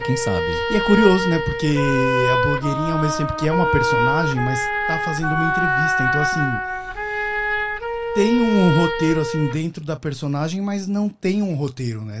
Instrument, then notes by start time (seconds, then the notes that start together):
oboe
0.00 A#4
1.74 B4
2.60 D#4
3.49 A#4
4.35 G#4
5.21 F#4
6.94 G#4
7.81 A#4